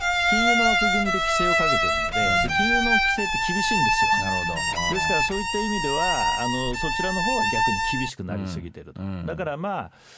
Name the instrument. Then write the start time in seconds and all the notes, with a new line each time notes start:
violin
0.00 F5
1.05 E5
2.12 F5
2.48 G5
3.17 A5
4.56 A#5
4.76 B5
4.94 A5
5.31 A#5
6.73 A5